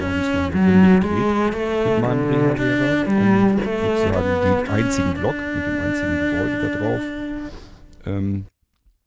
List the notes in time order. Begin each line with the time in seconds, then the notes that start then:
0.00 C#4
0.53 F#3
1.02 G#3
1.52 A3
2.05 D3
2.57 D4
3.06 G3
3.64 A3
4.13 B3
4.66 C#4
5.16 D4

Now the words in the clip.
abends noch eine Runde gedreht mit meinem Reha-Lehrer, um sozusagen den einzigen Block mit dem einzigen Gebäude da drauf. Ähm,